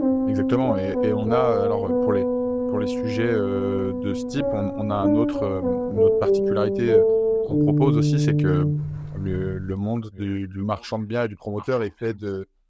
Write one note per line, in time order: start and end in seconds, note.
0.00 0.62 C4
0.64 0.93 C#4
0.93 1.24 B3
1.26 1.87 A#3
1.87 4.37 B3
4.37 5.00 C#4
5.01 5.32 D4
5.32 5.62 C#4
5.62 5.93 B3
5.95 6.22 A3
6.22 6.85 G3
6.86 7.48 A3
7.49 8.74 D3